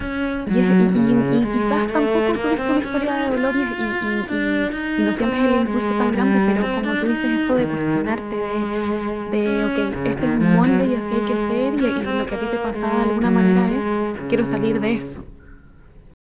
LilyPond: \new Staff \with { instrumentName = "cello" } { \time 4/4 \tempo 4 = 127 cis'4 fis4 cis4 gis4 | a4 ais8 c'8 cis'8 dis'8 f'4~ | f'4 d'4 dis'4 c'4 | gis4 g4 c'8 d'8 dis'4 |
dis4 gis2. | cis'4 cis8 dis8 f8 fis8 gis4~ | gis4 cis'8 c'8 ais4 gis4 | fis4 gis4 cis2 | }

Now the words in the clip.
y, quizás tampoco tuviste una historia de dolor y, y, no sientes el impulso tan grande, pero como tú dices, esto de cuestionarte, de, de, ok, este es un molde y así hay que ser, y, lo que a ti te pasaba de alguna manera es, quiero salir de eso.